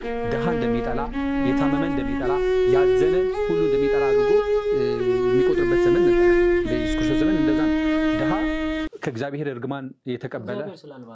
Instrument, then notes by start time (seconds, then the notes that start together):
viola
0.03 A#3
1.12 C#4
2.23 F#4
3.33 G#4
4.99 F#4
5.54 F4
6.65 D#4